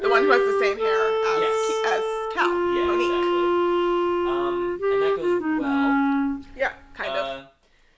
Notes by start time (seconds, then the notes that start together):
0.00 G4
0.76 A4
2.39 F4
4.79 G4
5.19 F4
5.40 D#4
5.59 C#4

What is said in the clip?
The one who has the same hair as Yes. as Kel. Yeah, Monique. exactly. Um, and that goes well. Yeah, kind of.